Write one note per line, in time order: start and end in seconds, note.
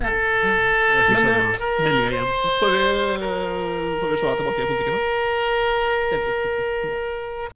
0.03 1.59 A4
1.59 2.11 A#4
2.11 3.18 C5
3.20 7.49 A#4